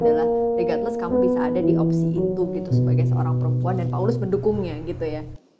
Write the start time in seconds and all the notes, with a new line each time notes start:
0.00 A#3
1.10 B3
1.60 E3
2.15 F#3
2.70 B2